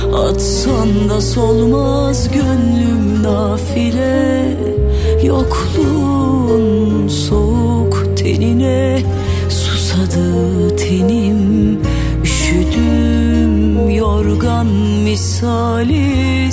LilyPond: \new Staff \with { instrumentName = "tuba" } { \time 4/4 \tempo 4 = 131 g2. a4 | b4 c'2 b4 | cis'4 d'4 gis4 a4~ | a8 g8 fis8 d8 a4 d4~ |
d4 g2.~ | g2 c'8 ais8 gis4 | ais4 dis2 dis'4 | d'4 dis'4 ais4 dis4 | }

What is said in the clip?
atsan da solmaz gönlüm nafile. Yokluğun soğuk tenine susadı tenim. Üşüdüm yorgan misali